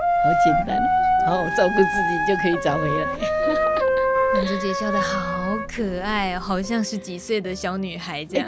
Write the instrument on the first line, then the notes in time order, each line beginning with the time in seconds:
flute
0.00 F5
0.67 F#5
1.30 G#5
2.53 C#5
3.18 D#5
3.80 C5
4.44 C#5